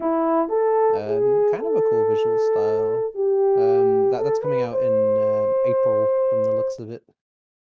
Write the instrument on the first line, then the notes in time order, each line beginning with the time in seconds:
horn
0.00 E4
0.49 A4
1.06 G#4
1.58 A4
3.14 G4
4.17 A4
4.42 B4
4.71 C5